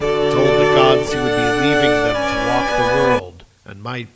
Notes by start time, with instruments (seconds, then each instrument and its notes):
0.00 cello D3, viola F#4, violin A4 D5
1.04 cello D4, viola A4, violin D5 F#5
2.12 cello C#4, viola B4, violin G#5
2.70 cello B3